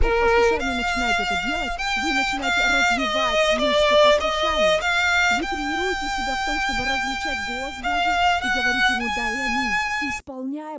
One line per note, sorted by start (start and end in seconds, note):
0.01 0.59 A#4
0.59 1.78 F5
1.78 2.38 G5
2.42 2.98 F5
2.98 3.58 D#5
3.58 4.18 D5
4.20 4.80 D#5
4.81 5.41 F5
5.41 7.82 G5
7.83 8.41 F5
8.41 9.00 F#5
9.00 10.20 G#5